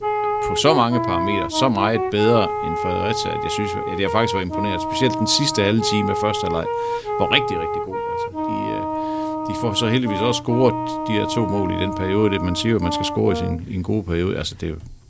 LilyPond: \new Staff \with { instrumentName = "saxophone" } { \time 4/4 \tempo 4 = 141 gis'4. fis'8 e'4. dis'8 | e'8 fis'8 gis'2.~ | gis'4. ais'4 dis'4.~ | dis'4. gis'2 ais'8~ |
ais'8 gis'2 ais'4 dis'8~ | dis'2.~ dis'8 d'8~ | d'8 dis'2.~ dis'8~ | dis'2 d'4 ais4 | }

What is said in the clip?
på så mange parametre, så meget bedre end Fredericia, at jeg synes, at jeg faktisk var imponeret. Specielt den sidste halve time af første halvleg var rigtig, rigtig god. Altså, de, øh, de får så heldigvis også scoret de her to mål i den periode. Det, man siger jo, at man skal score i, sin, i en god periode. Altså, det